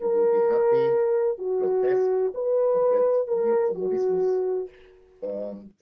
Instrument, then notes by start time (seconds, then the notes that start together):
horn
0.00 A#4
1.38 F#4
2.34 B4
3.27 A#4
3.74 F#4